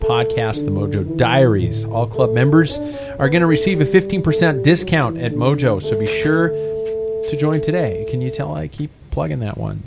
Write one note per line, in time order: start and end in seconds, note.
0.00 0.53 A3
0.53 1.05 D3
1.05 1.58 E3
1.58 2.11 A2
2.13 2.66 A3
2.68 2.91 D4
2.91 3.18 C#4
3.20 3.46 B3
3.46 3.72 A3
3.73 4.26 G3
4.26 4.51 A3
4.51 4.77 G3
4.78 5.03 F#3
5.03 5.28 E3
5.28 5.81 D3
5.82 8.47 A3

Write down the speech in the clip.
podcast, the Mojo Diaries. All club members are going to receive a 15% discount at Mojo, so be sure to join today. Can you tell I keep plugging that one?